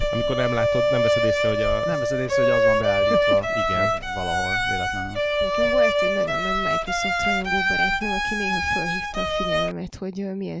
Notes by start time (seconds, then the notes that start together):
0.00 D5
2.28 C#5
2.83 D5
3.42 E5
4.02 F#5
5.15 D5
6.27 E5
6.86 F5
7.44 G5
8.00 G#5
9.13 D#5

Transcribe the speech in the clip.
Amikor nem látod, nem veszed észre, hogy a... Nem veszed észre, hogy az van beállítva Igen. valahol véletlenül. Nekem volt egy nagyon nagy Microsoft rajongó barátnő, aki néha felhívta a figyelmemet, hogy milyen